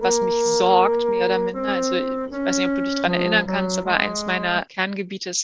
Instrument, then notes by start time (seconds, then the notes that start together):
bassoon
0.00 A#3
1.52 C4
2.30 C#4
3.06 F3
3.46 F#3
3.84 G#3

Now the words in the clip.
was mich sorgt, mehr oder minder. Also ich weiß nicht, ob du dich daran erinnern kannst, aber eins meiner Kerngebiete ist